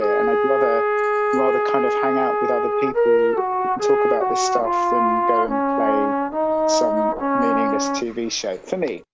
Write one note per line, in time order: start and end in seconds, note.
0.00 2.94 G#4
2.94 3.36 A#4
3.36 3.78 F#4
3.79 4.20 G#4
4.20 4.62 F#4
4.63 5.47 F4
5.47 6.31 C#4
6.31 7.16 D#4
7.19 8.04 C#4